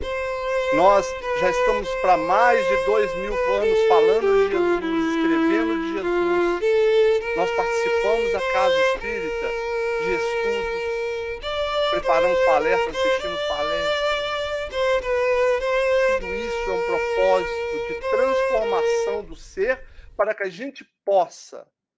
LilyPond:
\new Staff \with { instrumentName = "violin" } { \time 4/4 \tempo 4 = 100 c''2 b'4 c''4~ | c''4. b'8 a'4 g'8 f'8 | e'2 f'4 a'4 | ais'2 c''4 ais'4~ |
ais'2. d''4 | c''4 ais'8 c''8 d''2~ | d''8 c''8 b'4 c''4 ais'4~ | ais'2 c''4 ais'4 | }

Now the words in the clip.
Nós já estamos para mais de dois mil anos falando de Jesus, escrevendo de Jesus. Nós participamos da casa espírita de estudos, preparamos palestras, assistimos palestras. Tudo isso é um propósito de transformação do ser para que a gente possa